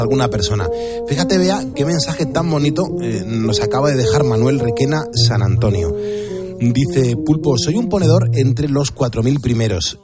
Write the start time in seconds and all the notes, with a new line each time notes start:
0.00 G#3
0.60 A#3
1.15 C4
1.73 C#4
2.31 C#3
2.57 D#3
2.88 F3
3.12 F#3
3.43 G#3
4.00 A3
4.57 A#3
5.15 A#2
5.70 G#3
6.27 F#3
6.83 F3
7.13 D#3
7.41 F3
8.01 A#2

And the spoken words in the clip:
alguna persona. Fíjate, vea qué mensaje tan bonito eh, nos acaba de dejar Manuel Requena San Antonio. Dice, Pulpo, soy un ponedor entre los 4.000 primeros.